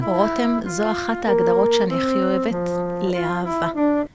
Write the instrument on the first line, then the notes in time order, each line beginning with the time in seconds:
bassoon
0.00 E4
0.64 F4
1.25 A#3
1.88 C4
2.50 F3
3.13 F4
3.44 E4
3.74 D4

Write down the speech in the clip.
רותם, זו אחת ההגדרות שאני הכי אוהבת לאהבה.